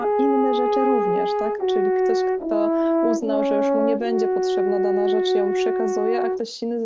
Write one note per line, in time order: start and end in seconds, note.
0.00 1.59 G#4
1.59 2.39 F#4
2.41 3.20 E4
3.20 4.00 C#4
4.00 6.39 F#4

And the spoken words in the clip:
inne rzeczy również, tak? Czyli ktoś, kto uznał, że już mu nie będzie potrzebna dana rzecz, ją przekazuje, a ktoś inny z